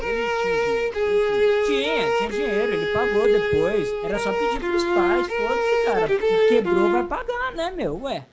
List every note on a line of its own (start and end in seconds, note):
0.00 0.92 A#4
0.93 1.83 G#4
1.83 2.29 A#4
2.30 4.13 G#4
4.13 4.59 A#4
4.61 5.28 F4
5.28 5.95 A#4
5.95 6.06 A4
6.07 6.19 G4
6.20 6.64 A4
6.64 7.10 F4